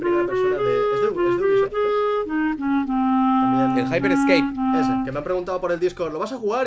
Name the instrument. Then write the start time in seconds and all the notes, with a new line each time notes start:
clarinet
0.00 F4
0.27 F#4
0.55 G#4
1.14 F4
1.39 G4
1.71 G#4
2.25 D#4
2.57 C#4
2.85 C4
3.96 C#4
4.52 C4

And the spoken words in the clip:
primera persona de. ¿Es de, es de Ubisoft? ¿es? También. El Hyper Escape. Ese, que me han preguntado por el Discord, ¿lo vas a jugar?